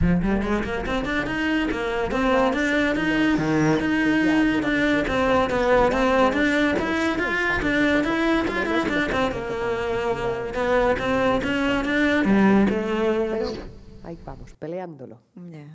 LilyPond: \new Staff \with { instrumentName = "cello" } { \time 4/4 \tempo 4 = 142 f8 g8 gis8 ais8 c'8 d'8 dis'4 | ais4 c'4 d'4 dis'4 | dis4 dis'2 d'4 | c'4 b4 c'4 d'4 |
e'4 f'4 d'4 e'4 | f'8 e'8 d'8 c'8 ais2~ | ais4 b4 c'4 cis'4 | d'4 g4 a2 | }